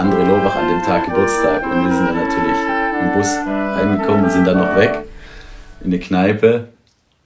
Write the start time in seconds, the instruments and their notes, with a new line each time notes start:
0.00 bassoon E4, oboe C5, flute G5
0.06 clarinet G4
0.54 clarinet F4, bassoon F4, flute A5
0.80 clarinet E4
1.07 bassoon A#3, clarinet F4, oboe D5, flute G5
1.34 clarinet E4
1.45 clarinet D4
1.61 bassoon C4, clarinet E4, oboe C5
1.89 oboe A#4
2.12 bassoon C#4, oboe A4, flute A5
2.68 flute G5
2.90 bassoon D4, flute F#5
3.18 clarinet D4
3.45 bassoon G3, oboe B4, flute E5
3.70 clarinet C#4
3.84 clarinet B3
3.95 bassoon A3, clarinet C#4, oboe A4
4.22 oboe G4
4.50 bassoon D3, clarinet A3, oboe F#4, flute D5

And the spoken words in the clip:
André Lobach an dem Tag Geburtstag und wir sind dann natürlich mit dem Bus heimgekommen und sind dann noch weg in die Kneipe.